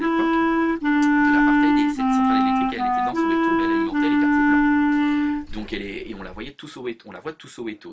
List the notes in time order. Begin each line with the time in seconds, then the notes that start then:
0.00 E4
0.81 D4
1.95 C4
2.75 B3
3.12 E4
3.90 D4